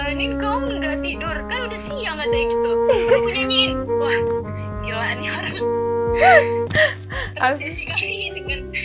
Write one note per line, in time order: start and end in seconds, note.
0.00 1.11 C#4
1.11 2.22 G#3
2.22 3.32 A#3
3.32 3.86 C4
3.86 4.41 A#3
4.41 5.53 G#3
5.58 6.67 A#3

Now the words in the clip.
Nin kau nggak tidur? Kan udah siang katanya gitu. Aku nyanyiin. Wah gila nih orang. As- Obsesi kali dengan